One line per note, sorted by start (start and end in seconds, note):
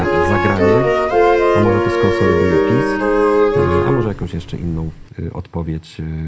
0.00 0.56 C#4
0.00 0.54 F4
0.00 0.29 G#4
0.00 0.54 G#5
0.30 0.57 C#5
0.56 0.83 C4
0.56 1.10 F#4
0.56 0.84 A4
0.56 1.10 D#5
0.83 1.10 A#3
0.83 1.09 A#4
1.09 1.63 A3
1.09 2.44 F4
1.09 1.63 C5
1.09 1.37 F5
1.37 1.65 D#5
1.63 2.17 A#3
1.63 2.98 A#4
1.63 2.98 C#5
2.20 2.48 G#3
2.44 2.99 G3
2.44 3.52 D#4
2.98 3.53 G#3
2.98 4.07 G#4
2.98 3.50 C5
3.50 4.09 C#3
3.50 4.08 F4
3.50 4.04 C#5